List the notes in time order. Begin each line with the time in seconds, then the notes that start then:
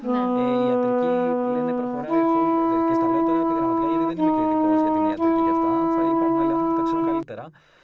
0.00 B3
2.05 E4
4.13 D#4
5.14 E4